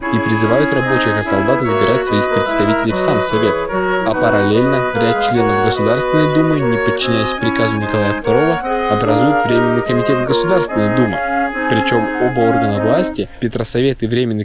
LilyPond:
<<
  \new Staff \with { instrumentName = "flute" } { \time 4/4 \tempo 4 = 146 cis''2 dis''4 e''4~ | e''4 dis''4 e''4 dis''4 | cis''2 b'4 dis''4 | f''4 fis''4 dis''2 |
cis''4 gis''2. | fis''2 f''4 dis''4~ | dis''4 cis''4 dis''4 f''4 | gis''4. fis''8 f''4 dis''4 | }
  \new Staff \with { instrumentName = "oboe" } { \time 4/4 gis'1 | cis''4 b'4. ais'8 b'4~ | b'4 ais'4 fis'4 b'4~ | b'4 cis''4 b'2 |
cis''4 dis''4 cis''4 c''4 | cis''4 dis''4 ais'2 | c''4 ais'4 gis'2~ | gis'1 | }
  \new Staff \with { instrumentName = "clarinet" } { \time 4/4 e'2 dis'4 e'4 | fis'2 e'4 fis'4 | gis'4 fis'8. e'16 dis'4 fis'4 | gis'4 fis'2.~ |
fis'2 e'4 dis'4 | ais'4 gis'2 g'4 | gis'8 fis'8 f'4 dis'4 cis'4 | dis'8 cis'8 dis'4 cis'4 dis'4 | }
  \new Staff \with { instrumentName = "bassoon" } { \time 4/4 cis4 cis'4 c'4 cis'8 b8 | ais4 b8 ais8 gis4 fis4 | e4 fis4 b,4 b4 | ais8 gis8 ais4 b2 |
ais4 c'4 cis'4 gis4 | ais4 c'4 d'4 dis'4 | gis4 ais4 c'4 cis'4 | c'2 cis'4 c'4 | }
>>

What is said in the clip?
и призывают рабочих и солдат избирать своих представителей в сам совет. А параллельно ряд членов Государственной Думы, не подчиняясь приказу Николая II, образуют Временный комитет Государственной Думы. Причем оба органа власти, Петросовет и Временный